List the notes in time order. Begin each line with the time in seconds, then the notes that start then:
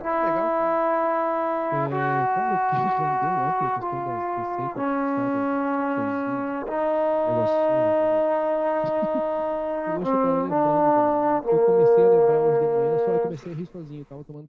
0.00 E4
1.90 F#4
3.81 F4
4.76 C#4
6.67 D#4
10.01 C4
10.48 D4
11.43 A#3